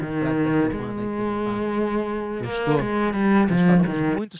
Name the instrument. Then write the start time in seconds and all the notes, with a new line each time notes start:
cello
0.00 D#3
0.71 G#3
2.44 A#3
2.80 G#3
3.13 G3
3.49 F3
3.85 D#3